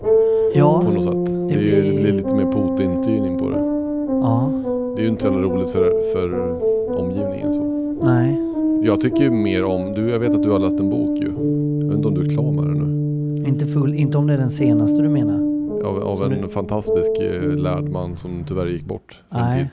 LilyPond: \new Staff \with { instrumentName = "tuba" } { \time 4/4 \tempo 4 = 107 a4 f2 g4 | c'2~ c'16 d'4 c'8.~ | c'16 b4 c'8 b8 a4 b8 a16~ | a16 b8 cis'8 d'4 e'4 dis'8.~ |
dis'16 e'4 cis'4 d'4.~ d'16~ | d'16 d2.~ d8.~ | d2 d'2 | gis2 a4 d4 | }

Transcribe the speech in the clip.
på ja, något sätt. det Det, är ju, det blir- blir lite mer Putin-styrning på det. ja, Det är ju inte så jävla roligt för, för omgivningen så. nej. Jag tycker ju mer om, du, jag vet att du har läst en bok ju. Jag vet inte om du är klar med den nu. Inte, full, inte om det är den senaste du menar. Av, av en du- fantastisk eh, lärd man som tyvärr gick bort för en tid